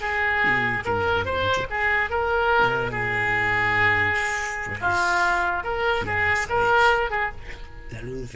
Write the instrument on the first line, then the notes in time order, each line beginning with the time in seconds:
oboe
0.00 G#4
0.84 A#4
1.25 C5
1.70 G#4
2.10 A#4
2.91 G#4
4.80 F4
5.63 A#4
6.05 G#4
6.49 A#4
7.10 G#4